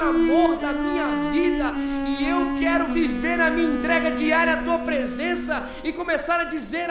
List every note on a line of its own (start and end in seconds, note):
0.00 0.57 E4
0.59 1.72 D4
1.72 2.86 C#4
2.86 5.71 B3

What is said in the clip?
amor da minha vida e eu quero viver a minha entrega diária à tua presença e começar a dizer